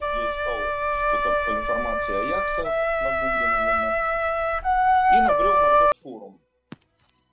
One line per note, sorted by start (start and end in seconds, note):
0.01 2.63 D5
2.63 4.61 E5
4.62 5.27 F#5
5.27 5.92 D5